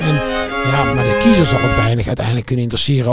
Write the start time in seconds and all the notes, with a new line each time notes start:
0.00 C4 G#4 D#5 G#5
0.28 F#5
0.48 C#4 C#5 F5
0.94 G#3 C5 G#5
1.42 C#4 C#5 F5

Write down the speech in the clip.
En ja, maar de kiezer zal het weinig uiteindelijk kunnen interesseren.